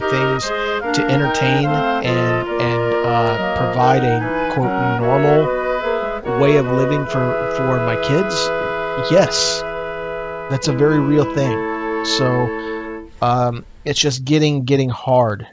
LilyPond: <<
  \new Staff \with { instrumentName = "flute" } { \time 4/4 \tempo 4 = 147 dis''2 f''4 g''4 | f''4 dis''4 d''2~ | d''16 dis''4 fis''4 gis''4 fis''8.~ | fis''16 e''4 dis''4 e''4 fis''8 e''16~ |
e''16 dis''4 e''2~ e''8.~ | e''1~ | e''2 b'2 | cis''1 | }
  \new Staff \with { instrumentName = "oboe" } { \time 4/4 ais'4 c''4 ais'2 | c''4 a'4 ais'2~ | ais'2~ ais'16 b'4 ais'8.~ | ais'16 cis''4 b'2 cis''8.~ |
cis''16 b'2.~ b'8.~ | b'1~ | b'1 | a'1 | }
  \new Staff \with { instrumentName = "clarinet" } { \time 4/4 g'4 gis'4 d'4 dis'8 d'8 | c'4 f'2.~ | f'16 ais4 dis'2 cis'8.~ | cis'16 fis'2 gis'4 fis'8.~ |
fis'4~ fis'16 gis'2~ gis'8.~ | gis'1~ | gis'2 e'2~ | e'1 | }
  \new Staff \with { instrumentName = "bassoon" } { \time 4/4 dis'4 gis4 ais4 dis4 | a4 f4 ais2~ | ais16 fis8 f8 dis4 e4 fis8.~ | fis16 ais4 b4 ais8 gis8 ais8.~ |
ais16 b4 e2~ e8.~ | e1~ | e2 gis2 | a1 | }
>>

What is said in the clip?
things to entertain and and uh, provide a quote normal way of living for for my kids? Yes, that's a very real thing. So, um, it's just getting getting hard.